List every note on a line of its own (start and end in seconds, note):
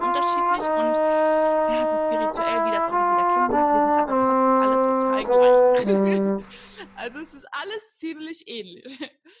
0.00 0.58 F4
0.59 2.34 D#4
2.36 2.91 E4
2.91 3.50 F4
3.51 4.07 D4
4.07 5.24 C4
5.26 5.82 B3
5.82 6.41 G3